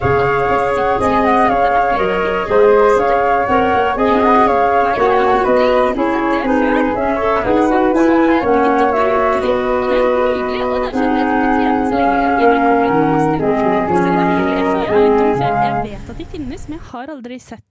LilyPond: <<
  \new Staff \with { instrumentName = "flute" } { \time 4/4 \tempo 4 = 121 f''4. fis''8 gis''8 fis''8 f''4 | dis''2 f''4 fis''4 | gis''8 fis''8 f''4 fis''4 dis''4 | cis''4 b'4 e''4 fis''4 |
gis''4 fis''4 e''4 dis''4~ | dis''2 fis''2 | f''2 fis''4 dis''4 | cis''8 dis''2~ dis''8 f''4 | }
  \new Staff \with { instrumentName = "flute" } { \time 4/4 cis''2 dis''4 cis''4~ | cis''4 c''4 cis''2 | dis''4 cis''2 b'4 | gis'2~ gis'8 cis''8 b'4~ |
b'4 cis''2 b'4~ | b'2 gis'2~ | gis'4 ais'2 gis'4~ | gis'4 ais'4 gis'2 | }
  \new Staff \with { instrumentName = "clarinet" } { \time 4/4 gis'1 | ais'4 gis'2 ais'4 | gis'2 fis'2 | e'4 dis'4 cis'8 a'8 gis'8 fis'8 |
e'4 cis'4 fis'2~ | fis'2 dis'2 | cis'2. c'4 | cis'2 c'4 gis4 | }
  \new Staff \with { instrumentName = "tuba" } { \time 4/4 cis4 cis'4 c'4 cis'4 | fis4 gis4 cis'4 c'8 ais8 | c'4 cis'4 ais4 b4 | cis'4 c'4 cis'4 dis'4 |
e'4 ais2 b4~ | b2 c'2 | cis'4 ais4 dis4 gis8 fis8 | f4 fis4 gis4 cis4 | }
>>